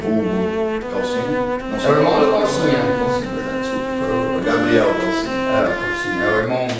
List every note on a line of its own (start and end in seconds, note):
0.00 0.81 A3
0.81 1.60 B3
1.60 2.41 C4
2.42 3.23 B3
3.24 4.43 C4
4.43 4.83 D4
4.86 5.25 E4
5.25 5.66 C4
5.66 6.44 F4